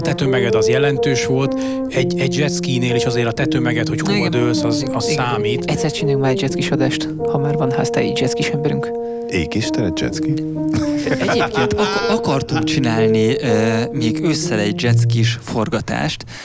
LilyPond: \new Staff \with { instrumentName = "tuba" } { \time 4/4 \tempo 4 = 125 f8 g8 a4 ais4 c'4 | f2 ais4 dis4~ | dis4 dis'8 d'8 c'8 ais8 gis8 f8 | ais8 gis8 g8 f8 dis4 ais4~ |
ais1 | dis'4 dis4 dis'8 d'8 c'8 ais8 | gis4 ais4 dis4 a4 | ais4 dis4 f4 ais,4 | }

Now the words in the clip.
te tömeged az jelentős volt, egy, egy jetski-nél is azért a te tömeged, hogy hova dőlsz, az, az Igen. számít. Egyszer csináljunk már egy jetskis adást, ha már van háztáji jetskis emberünk. Ék is, te jetski? Egyébként ak- akartunk csinálni uh, még ősszel egy jetskis forgatást,